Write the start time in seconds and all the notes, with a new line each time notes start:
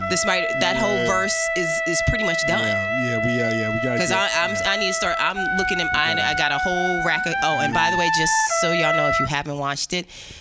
0.00 E5
5.34 F#5
7.31 G5
7.72 A5
8.49 E5